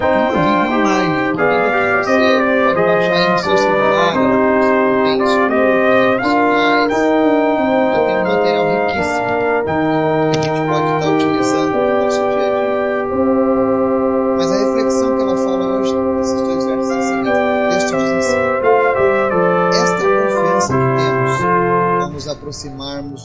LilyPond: <<
  \new Staff \with { instrumentName = "trumpet" } { \time 4/4 \tempo 4 = 87 g''2 f''4 dis''8 d''8 | dis''4 d''4 c''4. d''8 | dis''4 f''4 g''2 | f''2 g''2~ |
g''2. e''4~ | e''1~ | e''8 f''8 g''4 e''4 f''8 e''8 | d''2 c''2 | }
  \new Staff \with { instrumentName = "horn" } { \time 4/4 c''2 d''4 c''4~ | c''4 b'4 g'2 | c''4 ais'2 c''4~ | c''4 ais'2.~ |
ais'8 c''8 d''2 c''4~ | c''1~ | c''4 d''4 c''2~ | c''4 b'4 g'4 a'4 | }
  \new Staff \with { instrumentName = "trombone" } { \time 4/4 dis'8 f'8 g'4 gis'8 g'4. | gis'8 f'8 d'8 dis'16 f'16 dis'4. f'8 | g'4 f'4 dis'2~ | dis'4 d'4 dis'4. f'8 |
g'1~ | g'1~ | g'2. f'8 g'8 | a'4 g'8 f'8 e'4 f'4 | }
  \new Staff \with { instrumentName = "tuba" } { \time 4/4 c'8 d'8 dis'4 b4 c'4 | f4 g4 c'2~ | c'4 d'4 dis'8 d'8 c'8 ais8 | gis4 ais4 dis2 |
dis'4 b2 c'4~ | c'1~ | c'4 b4 c'8 b8 a8 g8 | f4 g4 c4 f4 | }
>>